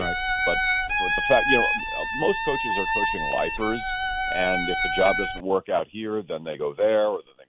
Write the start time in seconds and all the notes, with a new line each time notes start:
0.00 F#5
0.89 G#5
1.78 A5
3.60 F#5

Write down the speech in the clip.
Right. But but the fact, you know, most coaches are coaching lifers, and if the job doesn't work out here, then they go there, or then they